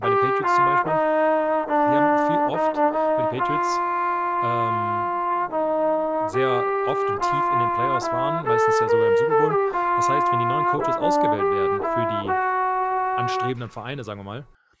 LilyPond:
\new Staff \with { instrumentName = "trombone" } { \time 4/4 \tempo 4 = 142 g'4 f'4 dis'2 | d'2 dis'8 d'8 dis'4 | f'1~ | f'4 dis'2 g'4~ |
g'4 f'2 e'4 | a'4 ais'4 a'8 g'8 f'4~ | f'4. e'8 d'4 g'4 | e'4 fis'2. | }